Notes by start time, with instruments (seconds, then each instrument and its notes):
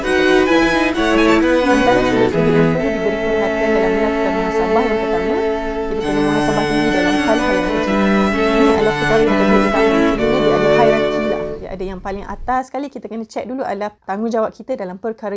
0.00 cello D#4, viola F#4, violin B4 F#5
0.45 cello E4, viola E4, violin G#5
0.72 viola D#4
0.94 cello A3, viola E4, violin C#5 F#5
1.17 violin G#5
1.27 violin A5
1.41 cello B3, violin B4 F#5
1.62 viola C#4
1.84 cello B2, viola D#4
2.10 violin A4
2.31 cello E3, viola B3, violin G#4 E5
2.78 cello A3, viola C#4, violin A4
5.99 cello D3, viola D4, violin F#5
6.92 cello D4
7.16 cello C#4
7.37 cello B3, violin B4
7.66 cello A3
7.87 cello G3, violin E5
8.31 cello A3, viola C#4, violin A4
8.77 cello D3, viola D4, violin F#5
9.26 cello G3, violin B4 E5
9.72 cello A3, viola C#4, violin A4
9.92 violin E4
10.15 cello D3, viola A3, violin F#4 D5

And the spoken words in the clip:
sesuatu perkara. Okey, antara sudut-sudut yang perlu diberi perhatian dalam melakukan muhasabah yang pertama, kita kena muhasabah diri dalam hal-hal yang wajib. Ini adalah perkara yang lebih utama. Kiranya dia ada hierarki lah. Dia ada yang paling atas sekali kita kena check dulu adalah tanggungjawab kita dalam perkara